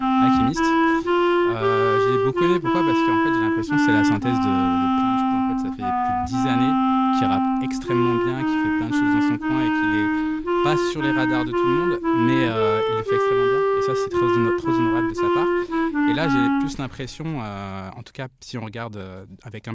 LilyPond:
\new Staff \with { instrumentName = "clarinet" } { \time 4/4 \tempo 4 = 115 c'4 e'4 f'4 g'4~ | g'8 f'8 e'2 d'4 | c'2. b4 | c'2. f'4 |
dis'4 d'4 dis'2 | f'4 dis'4 f'4 e'4 | a'4 g'2 f'4 | e'4 f'4 e'8 d'8 cis'4 | }